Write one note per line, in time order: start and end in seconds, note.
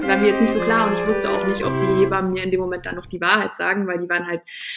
0.00 0.55 C4
0.00 0.54 G4
0.00 1.06 C5
0.00 0.28 F5
0.29 0.56 D#5
0.54 1.09 F3
0.54 1.07 G#4
0.54 1.60 D5
1.07 1.62 G3
1.07 1.36 G4
1.07 1.60 B4
1.36 1.62 F4
1.60 2.16 C3
1.60 2.15 E4
1.60 2.13 G4
1.60 2.13 C5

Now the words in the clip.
war mir jetzt nicht so klar und ich wusste auch nicht, ob die Hebammen mir in dem Moment dann noch die Wahrheit sagen, weil die waren halt